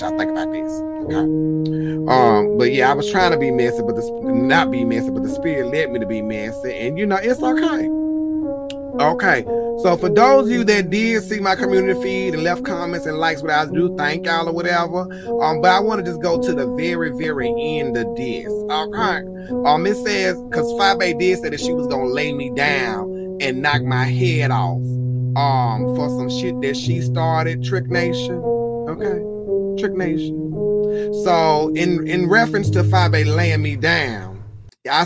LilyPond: \new Staff \with { instrumentName = "tuba" } { \time 4/4 \tempo 4 = 57 dis'4 dis4 gis4 ais4 | c'4 cis'2 dis'4 | cis'8 b8 ais8 gis8 fis4 b4 | cis'4 fis4. ais4 b8~ |
b8 ais4 gis8 fis8 b4 ais8~ | ais8 b4 fis4 b,4.~ | b,8 b4 b,4 b8 ais8 gis8 | g8 dis8 gis4 dis4 gis,4 | }